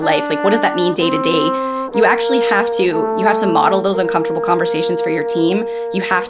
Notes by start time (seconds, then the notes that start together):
0.00 D4
0.98 C4
1.91 A#3
2.89 A3
3.90 A#3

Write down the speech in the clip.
life, like what does that mean day to day? You actually have to, you have to model those uncomfortable conversations for your team. You have